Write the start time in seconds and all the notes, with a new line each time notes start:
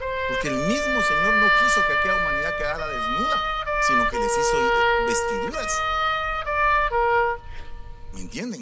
0.00 C5
0.44 D5
2.77 D#5
3.65 D5
4.12 A#4
5.52 D#5
6.45 D5
6.90 A#4